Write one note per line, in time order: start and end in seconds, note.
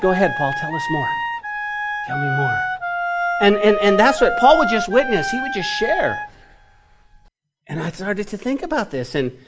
0.00 0.70 G#5
0.70 1.40 A#5
1.42 2.08 G#5
2.08 2.77 F#5
2.79 3.48 F5
3.48 4.17 D#5
4.17 4.86 F5
4.89 5.58 G5
5.58 6.28 G#5